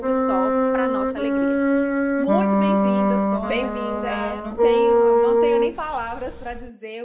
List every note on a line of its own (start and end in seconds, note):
0.00 1.13 C4
1.15 2.26 C#4
2.26 3.40 G3
3.41 4.54 G#3
4.56 5.69 A#3